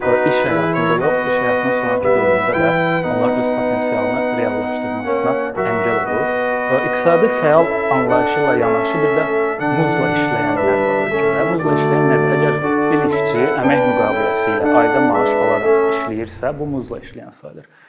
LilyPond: <<
  \new Staff \with { instrumentName = "trumpet" } { \time 4/4 \tempo 4 = 119 b'4. cis''8 dis''2 | e''4 g''4 fis''2~ | fis''2. e''4 | dis''2. e''4 |
fis''4 e''2 fis''4~ | fis''4 e''2 d''4~ | d''2 e''8 fis''8 g''4~ | g''4 fis''4 e''2 | }
  \new Staff \with { instrumentName = "horn" } { \time 4/4 fis'4 gis'8 ais'8 b'2~ | b'1~ | b'2 cis''4 ais'4 | b'2. a'4~ |
a'1~ | a'8 b'16 cis''16 b'4 a'8 e'8 fis'4~ | fis'4 a'2 b'4 | a'2 b'4 a'4 | }
  \new Staff \with { instrumentName = "trombone" } { \time 4/4 dis'4 e'4 fis'2 | b4 e'4 dis'2~ | dis'2 cis'4 fis'4~ | fis'2. e'4 |
d'4 cis'2 d'4~ | d'2 cis'4 a4~ | a4 fis'4 e'4 d'4 | e'4 d'2 cis'4 | }
  \new Staff \with { instrumentName = "tuba" } { \time 4/4 b4 e4 b2 | g8 fis8 e4 b2~ | b2 ais4 fis4 | b2. cis'4 |
d'4 a2 d8 e8 | d4 g4 a4 d4~ | d4 d'4 cis'4 b4 | cis'4 d'4 gis4 a4 | }
>>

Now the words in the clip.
iş həyatında yox, iş həyatının sonrakı dövründə də onların öz potensialını reallaşdırmasına əngəl olur. İqtisadi fəal anlayışı ilə yanaşı bir də muzla işləyənlər var ölkədə. Muzla işləyən nədir? Əgər bir işçi əmək müqaviləsi ilə ayda maaş alaraq işləyirsə, bu muzla işləyən sayılır.